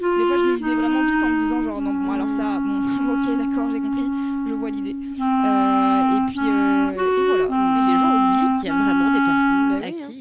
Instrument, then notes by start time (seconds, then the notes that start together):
clarinet
0.00 F4
0.59 D#4
1.73 C#4
5.17 C4
6.33 C#4
6.95 F#4
7.48 C4
8.65 C#4